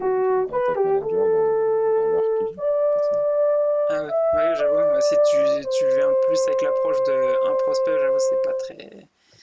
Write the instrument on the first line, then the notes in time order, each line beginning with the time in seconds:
horn
0.00 F#4
0.51 B4
0.75 G4
1.02 A4
2.57 D5
4.08 E5
4.59 D5
5.64 C5